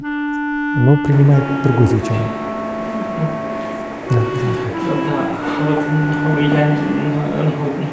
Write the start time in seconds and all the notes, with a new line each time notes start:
0.00 D4
1.30 C#4
1.99 A3
4.04 F#4
4.69 E4
5.37 D4